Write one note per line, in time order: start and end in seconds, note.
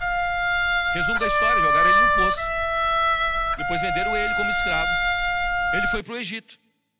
0.00 1.20 F5
1.20 2.36 D5
2.36 3.56 E5
3.58 5.98 F5